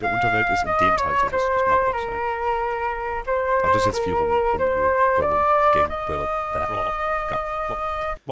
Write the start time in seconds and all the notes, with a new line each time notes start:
0.02 F5
0.65 D#5
0.97 C#5
1.31 C5
1.92 A#4
3.26 C5
3.92 A#4
4.58 C5
5.21 D5
5.88 D#5